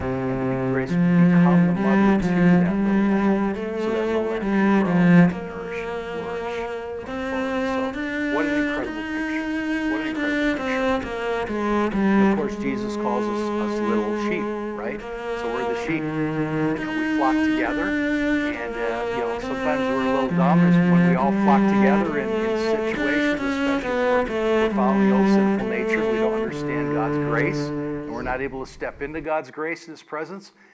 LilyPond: \new Staff \with { instrumentName = "cello" } { \time 4/4 \tempo 4 = 68 c4 f4 g8 f8 g4 | a4 g8 f8 ais2 | c'4 d'4 dis'4. d'8 | c'8 ais8 gis8 g8 gis2~ |
gis4 ais4 dis4 dis'4 | d'4 ais4 c'4 f4 | g4 a4 d'8 cis'8 b8 a8 | g4 a4 d2 | }